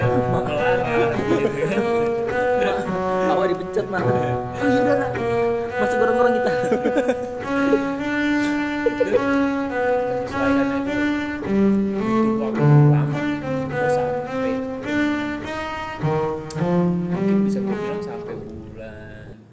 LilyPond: \new Staff \with { instrumentName = "double bass" } { \time 4/4 \tempo 4 = 105 b,4 b8 ais8 gis4 ais4 | b4 fis2 b,4 | b4 ais4 b2~ | b4 cis'4 d'2 |
cis'4 b4 cis'4 d'4 | g4 a4 d4 d'8 c'8 | b4 c'4 d'4 dis'4 | dis4 f4 g4 gis4 | }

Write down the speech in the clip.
melarat gitu kan. Mak, awak dipecat mah. Oh iya udah. Masuk gorong-gorong kita. Nah, itu menyesuaikannya itu butuh waktu lama. Gue sampai dengan mungkin bisa gue bilang sampai bulan